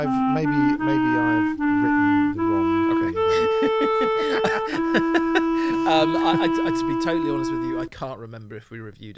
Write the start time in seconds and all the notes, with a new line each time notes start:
0.00 C4
0.40 D4
0.76 D#4
1.55 D4
2.34 E4
3.13 A4
4.71 E4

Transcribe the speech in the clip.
I've maybe maybe I've written the wrong Okay. thing down. um, I, I- to be totally honest with you, I can't remember if we reviewed